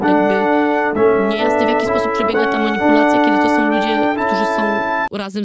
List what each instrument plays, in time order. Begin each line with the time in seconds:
0.00 tuba D4, trombone D4, horn A4, trumpet F#5
0.95 tuba A3, trombone C#4, trumpet E5
1.37 tuba B3, trombone D4
1.85 tuba C#4, trombone E4
2.32 tuba A3, trombone C#4, trumpet F#5
2.78 trombone D4, tuba D4
3.70 trumpet G5
4.15 tuba C#4, trombone E4, trumpet A5